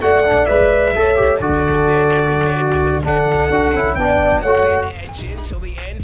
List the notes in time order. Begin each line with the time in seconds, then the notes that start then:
0.00 A3 F#4 D5 F#5
0.24 D4
0.45 G#3 B4 E5
0.95 A3 A4 C#5
1.16 G4
1.39 D3 F#4 A4 D5
2.56 F#4
3.03 D4 A4 F#5
3.49 D4 F#4
3.74 C#4 E4
3.94 B3 D4 D5 G5
4.41 A3 F#4 C#5 F#5